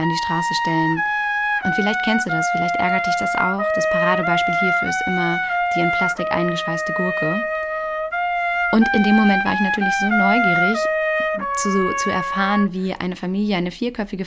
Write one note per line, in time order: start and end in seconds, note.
0.00 0.95 A#5
0.95 1.61 G#5
1.61 2.26 F#5
2.28 3.58 F5
3.58 4.22 D#5
4.22 4.85 F5
4.85 5.50 F#5
5.50 6.15 F5
6.17 8.11 D#5
8.11 8.76 F5
8.80 9.45 G5
9.45 9.77 G#5
9.80 10.10 G5
10.10 10.73 F5
10.73 11.39 D#5
11.40 12.70 C#5